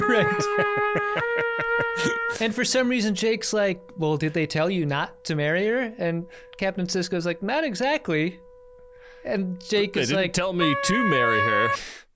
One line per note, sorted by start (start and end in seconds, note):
0.00 1.18 G#4
1.19 2.36 A#4
2.36 10.58 B4
10.58 11.75 C#5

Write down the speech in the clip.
right. and for some reason, Jake's like, well, did they tell you not to marry her? And Captain Sisko's like, not exactly. And Jake They is didn't like, tell me to marry her.